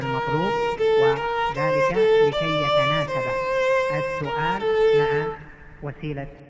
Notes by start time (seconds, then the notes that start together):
0.00 A#4
0.77 A4
1.16 A#4
1.55 C5
1.93 A4
2.32 D5
3.07 C5
4.24 A#4
4.59 A4